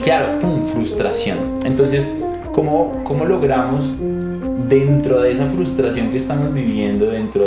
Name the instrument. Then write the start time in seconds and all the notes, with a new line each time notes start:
tuba
0.00 C4
0.23 D4
0.42 D#4
0.89 G#3
1.09 A#3
1.33 C4
1.78 D4
1.97 D#4
2.21 F4
2.44 D#4
2.65 D4
2.88 C4
3.09 B3
3.52 C4
3.99 F3
4.41 C4
4.87 D4
5.31 C4